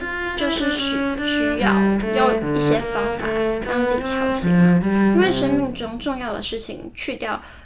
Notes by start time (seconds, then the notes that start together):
0.00 F4
0.39 E4
0.59 D4
0.78 C#4
1.18 D4
1.60 G3
2.01 A3
2.42 D3
2.78 A#3
3.21 A3
3.65 B3
4.01 C4
4.42 F3
4.81 G3
5.23 C3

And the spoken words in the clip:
就是需需要用一些方法让自己调心嘛，因为生命中重要的事情去掉，